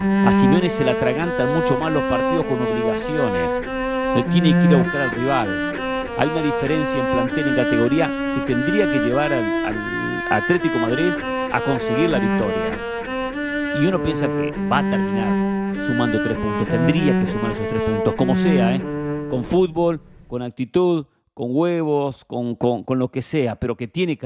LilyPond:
\new Staff \with { instrumentName = "cello" } { \time 4/4 \tempo 4 = 99 g4 a4 b4 c'4 | a4 b4 c'4 f4 | f'8 e'8 d'8 c'8 ais4 c'4 | d'4 cis'4 d'4 e'4 |
f'4. e'8 d'8 c'8 ais8 a8 | g8 a8 ais8 c'8 d'4 d4 | g2 d'4 gis8 e8 | fis8 gis8 a4 fis4 d4 | }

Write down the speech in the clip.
A Simeone se le atragantan mucho más los partidos con obligaciones, donde tiene que ir a buscar al rival. Hay una diferencia en plantel, en categoría, que tendría que llevar al, Atlético Madrid a conseguir la victoria. Y uno piensa que va a terminar sumando tres puntos. Tendría que sumar esos tres puntos, como sea, ¿eh? con fútbol, con actitud, con huevos, con, con, lo que sea, pero que tiene que